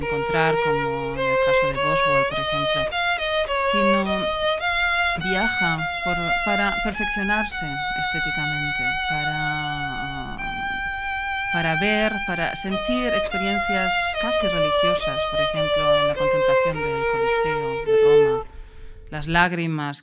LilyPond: \new Staff \with { instrumentName = "violin" } { \time 4/4 \tempo 4 = 104 ais'2 c''4 cis''4 | dis''4 f''8 dis''8 cis''4 dis''4 | f''4 fis''4 f''2 | gis''4 fis''2.~ |
fis''2 g''2~ | g''2 dis''4 f''4~ | f''8 dis''8 d''4 dis''4 d''4 | c''4 ais'2 a'4 | }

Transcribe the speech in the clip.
encontrar, como en el caso de Boswell, por ejemplo, sino viaja para perfeccionarse estéticamente, para, um, para ver, para sentir experiencias casi religiosas, por ejemplo, en la contemplación del Coliseo de Roma, las lágrimas